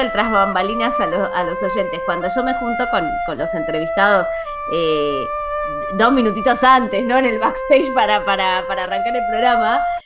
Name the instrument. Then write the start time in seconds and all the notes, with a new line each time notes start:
flute
0.00 E5
0.56 D5
1.11 C5
2.20 F5
3.36 E5
4.44 D5
6.68 C5
8.88 F5